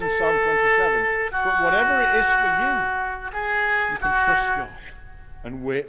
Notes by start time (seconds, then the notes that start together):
0.00 A4
1.31 F#4
3.32 G#4
4.01 F#4